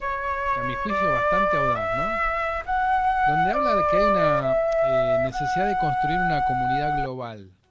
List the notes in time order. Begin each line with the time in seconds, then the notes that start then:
0.00 C#5
0.88 D5
1.74 E5
2.65 F#5
3.53 D5
4.41 E5
5.31 F#5